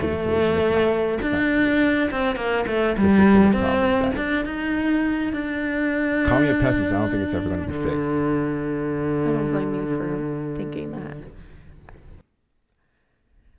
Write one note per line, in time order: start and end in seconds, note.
0.00 1.18 A3
1.21 2.10 D4
2.10 2.35 C4
2.35 2.65 A#3
2.66 2.96 A3
2.97 3.52 G3
3.52 4.11 C4
4.16 4.45 D4
4.45 5.33 D#4
5.33 7.67 D4
7.67 11.20 D3